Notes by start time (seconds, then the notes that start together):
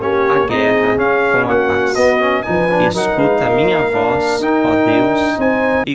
0.00 A#3 C#4 G4 C#5
0.48 C4 D#4 G#4 D#5
0.96 C#4 F5
1.45 A#3 F#4 F#5
1.95 B3 D#5
2.20 C#4
2.42 F3 D#4 B4 G#5
2.70 D4
2.93 F#3 D#4 A#4 F#5
3.15 G#3 B4 F5
3.39 A#3 A#4
3.92 D4
4.39 D#4 G5
4.87 D4
5.36 C4 C5 G#5